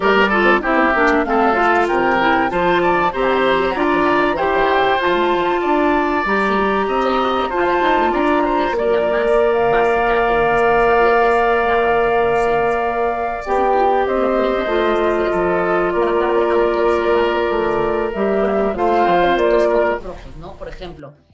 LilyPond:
<<
  \new Staff \with { instrumentName = "flute" } { \time 4/4 \tempo 4 = 96 d''4 e''4 f''4 g''4 | a''4 ais''2 g''4 | a''2 ais''2 | a''4 ais''4 d''4~ d''16 f''8.~ |
f''1~ | f''4. g''4 dis''4.~ | dis''4. d''2~ d''8~ | d''4 e''4 f''4 d''4 | }
  \new Staff \with { instrumentName = "oboe" } { \time 4/4 ais'8 a'8 g'4 a'4 ais'4 | c''8 d''8 c''4 d''4 c''4~ | c''4 d''2 dis''4 | c''4 d''8 c''8 d''2~ |
d''1~ | d''2~ d''8 c''4.~ | c''8 a'4 ais'2~ ais'8~ | ais'2 c''4. ais'8 | }
  \new Staff \with { instrumentName = "clarinet" } { \time 4/4 g'8 f'8 e'8 d'8 c'8 f'4 e'8 | f'4 g'4 f'4 g'4 | f'2 g'2 | f'2 ais'2~ |
ais'1~ | ais'4. g'2 f'8~ | f'1~ | f'4 g'4 f'2 | }
  \new Staff \with { instrumentName = "bassoon" } { \time 4/4 g4 c'8 ais8 a4 c4 | f4 c'4 d'4 e'4 | f'4 d'4 g4 c'4 | f'8 dis'8 d'4 ais2~ |
ais1~ | ais4. b4 c'4 a8~ | a8 f4 ais2~ ais8 | a4 g4 a8 f8 ais4 | }
>>